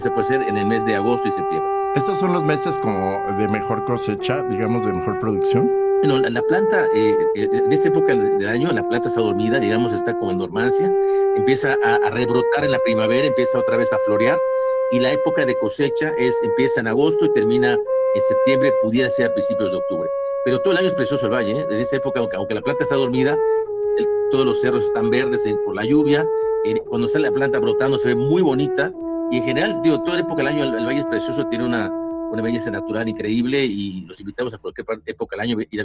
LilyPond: \new Staff \with { instrumentName = "horn" } { \time 4/4 \tempo 4 = 57 g'1 | fis'4 g'4 a'4 g'4 | f'2 g'4 gis'8 ais'8 | c''2. ais'4 |
gis'4 c''4 cis''2~ | cis''4. b'8 a'8 gis'4.~ | gis'8 a'4 gis'4. fis'8 e'8~ | e'1 | }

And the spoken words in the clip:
se puede hacer en el mes de agosto y septiembre. ¿Estos son los meses como de mejor cosecha, digamos, de mejor producción? Bueno, la, planta, eh, eh, en esta época del año, la planta está dormida, digamos, está como en dormancia, empieza a, rebrotar en la primavera, empieza otra vez a florear, y la época de cosecha es, empieza en agosto y termina en septiembre, pudiera ser a principios de octubre. Pero todo el año es precioso el valle, ¿eh? en esta época, aunque, la planta está dormida, todos los cerros están verdes por la lluvia, cuando sale la planta brotando se ve muy bonita, y en general, digo, toda la época del año el valle es precioso, tiene una una belleza natural increíble y los invitamos a cualquier época del año a ir a